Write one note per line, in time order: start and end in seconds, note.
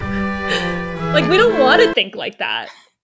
0.00 0.48 G3
0.00 0.96 G4
0.00 1.47 B4
0.00 0.96 D5
0.48 0.97 F3
0.96 1.45 E3
0.96 1.45 G#4
0.96 1.20 E5
1.20 1.44 D5
1.45 1.93 A3
1.45 1.93 E4
1.45 1.93 A4
1.45 1.93 C5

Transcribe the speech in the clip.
like I we don't want to think like that